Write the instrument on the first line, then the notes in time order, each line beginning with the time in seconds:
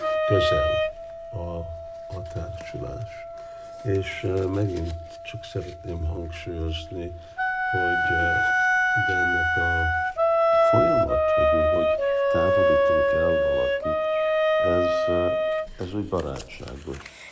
clarinet
0.00 D#5
0.89 E5
7.36 F#5
10.15 E5
11.06 D#5
11.98 C#5
13.81 D#5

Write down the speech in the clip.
közel a, a társulás. És megint csak szeretném hangsúlyozni, hogy de ennek a folyamat, hogy mi hogy távolítunk el valakit, ez, ez úgy barátságos